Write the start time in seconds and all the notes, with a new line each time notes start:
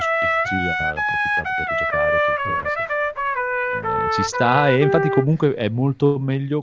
0.00 E5
0.45 F#5
0.95 G#5
1.44 F#5
1.68 E5
1.91 D5
2.37 C#5
2.64 D5
2.75 E5
2.88 D5
3.15 C#5
3.35 B4
3.83 A4
4.32 B4
4.80 G4